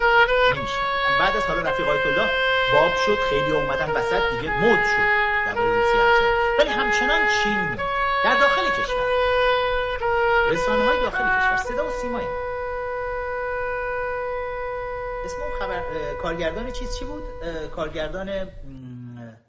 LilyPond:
\new Staff \with { instrumentName = "oboe" } { \time 4/4 \tempo 4 = 108 ais'8 b'8 cis''2 c''4~ | c''2. ais'4 | gis'2 ais'2 | gis'2 cis''2 |
b'2 ais'4 b'4 | fis'4 b'2.~ | b'1~ | b'1 | }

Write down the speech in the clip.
نمیشنوید. بعد از حالا رفیق آیت الله باب شد خیلی اومدن وسط دیگه مد شد درباره روسیه حرف زدن. ولی همچنان چین موند. در داخل کشور. رسانه های داخل کشور. صدا و سیمای ما. اسم اون خبر کارگردان چیز چی بود؟ کارگردان